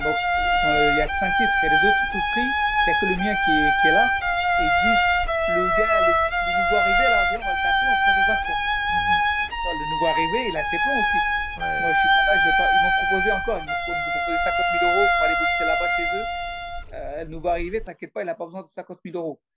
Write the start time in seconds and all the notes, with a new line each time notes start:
0.00 F5
1.08 G5
2.11 G#5
3.18 G5
4.21 F5
5.27 E5
6.31 F5
7.41 G5
8.44 G#5
9.50 A#5
10.56 G#5
11.59 G5
13.67 F5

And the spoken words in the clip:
Donc, il n'y a que cinq titres et les autres sont tous pris. Il n'y a que le mien qui est, qui est là. Et ils disent, le gars, le, nouveau arrivé, là, viens, on va le taper, on prend sa ceinture. Mhm. le nouveau arrivé, il a ses plans aussi. Moi, je suis pas là, je veux pas. Ils m'ont proposé encore, ils, nous ont proposé 50 000 euros pour aller boxer là-bas chez eux. Euh, le nouveau arrivé, t'inquiète pas, il n'a pas besoin de 50 000 euros.